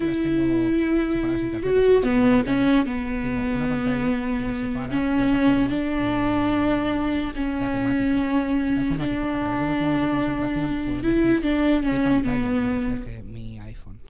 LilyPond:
\new Staff \with { instrumentName = "viola" } { \time 4/4 \tempo 4 = 147 e'1 | fis'4 b4 cis'4 b4~ | b1 | cis'2 d'2~ |
d'2 cis'2~ | cis'2 d'2~ | d'2. e'4 | d'4 cis'4 b2 | }